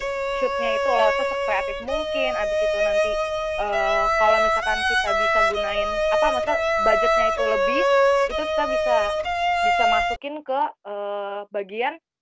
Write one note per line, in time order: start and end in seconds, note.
0.00 1.85 C#5
1.88 3.72 D#5
3.72 4.62 E5
4.62 5.06 F#5
5.06 5.53 E5
5.53 6.46 D#5
6.47 7.37 E5
7.37 8.29 C#5
8.30 9.23 D#5
9.24 10.16 F5